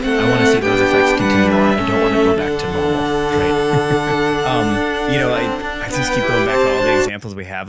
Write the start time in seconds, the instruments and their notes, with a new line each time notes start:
0.00 cello A3, viola C4, violin A4 F#5
0.61 cello B3, viola D4, violin G4 G5
1.19 cello G3, violin B4 F#5
1.51 violin E5
1.76 cello A3, viola C#4, violin A4
2.36 cello D3, viola D4, violin F#5
4.72 cello D4
5.31 cello C4
5.61 cello D4
5.89 cello B3, violin B4 G5
6.20 cello E4, viola G4
6.47 cello C4, violin C5 A5
6.78 cello D4, viola F#4